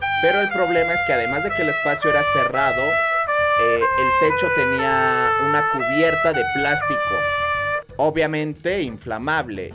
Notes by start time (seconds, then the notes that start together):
0.01 G5
0.50 F5
1.49 E5
2.01 D5
2.53 E5
3.27 D5
3.81 C5
4.29 B4
4.78 A4
5.79 E5
6.33 F#5
6.80 D5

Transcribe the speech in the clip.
Pero el problema es que además de que el espacio era cerrado, eh, el techo tenía una cubierta de plástico. Obviamente inflamable.